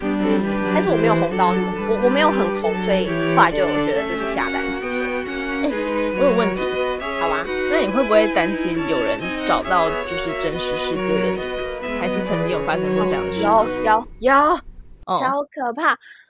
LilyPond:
<<
  \new Staff \with { instrumentName = "violin" } { \time 4/4 \tempo 4 = 137 g'8 a'8 b'4 c''4 a'4 | b'2 a'4 cis''4 | d''4 e''4 fis''4 g''4 | fis''4 b'4 cis''4 dis''4 |
e''4 fis''4 gis''2 | a''4 gis''8 fis''8 e''4 fis''8 e''8 | dis''4 cis''4 dis''4 e''8 dis''8 | d''8 cis''2~ cis''8 b'4 | }
  \new Staff \with { instrumentName = "violin" } { \time 4/4 d'4 g'2 a'4~ | a'8 g'4. a'4 g'4 | a'4. g'8 fis'2~ | fis'4 gis'8 b'4 ais'8 b'4 |
cis''4 b'2. | cis''4 dis''4 cis''2 | b'4 ais'4 b'2~ | b'2 ais'4 fis'4 | }
  \new Staff \with { instrumentName = "viola" } { \time 4/4 b8 c'8 d'4 e'4 d'4~ | d'2. e'4 | d'4 cis'2 b4 | cis'4 dis'4 fis'2 |
gis'4 fis'4 e'2~ | e'4 dis'4 gis'4 fis'4~ | fis'2. b4 | gis'4 fis'4. e'8 dis'4 | }
  \new Staff \with { instrumentName = "cello" } { \time 4/4 g4. fis8 e4 fis4 | g2 fis4 e4 | d4 a4 ais4 b4 | ais4 gis4 fis4 b4 |
cis'4 dis'4 e'4 dis'4 | cis'4 c'4 cis'8 b8 ais4 | b4 fis4 b8 ais8 gis8 fis8 | e8 cis8 fis4 fis,4 b,4 | }
>>